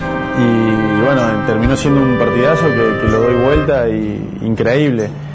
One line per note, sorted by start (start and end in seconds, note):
0.00 0.92 C3
0.00 1.85 D#4
0.00 1.83 G4
0.00 1.83 C5
0.97 1.84 C4
1.84 2.75 B3
1.84 3.68 G4
1.84 3.21 D5
1.84 2.76 D5
2.75 3.67 C4
2.75 3.68 D#5
3.21 3.67 C5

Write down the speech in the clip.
Y, bueno, terminó siendo un partidazo que, lo doy vuelta y increíble.